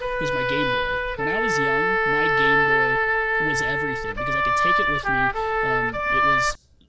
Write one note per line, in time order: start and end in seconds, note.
0.00 1.17 B4
1.17 4.14 A4
4.16 5.03 D5
5.03 5.33 G4
5.34 5.92 A4
5.92 6.52 D5